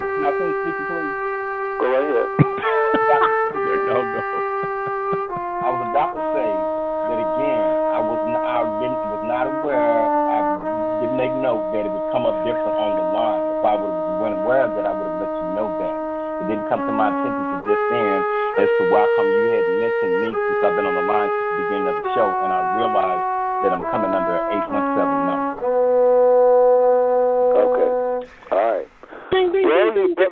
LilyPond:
\new Staff \with { instrumentName = "trombone" } { \time 4/4 \tempo 4 = 68 g'2. a'4 | g'2 f'4 dis'4~ | dis'2. d'4 | dis'1~ |
dis'2. cis'4 | gis'4 ais'2 gis'4~ | gis'4 fis'2 e'4 | cis'4 b2. | }